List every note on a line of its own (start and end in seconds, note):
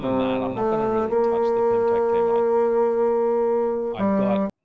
0.00 0.55 C3
0.55 1.09 A3
1.09 3.95 A#3
3.97 4.50 G3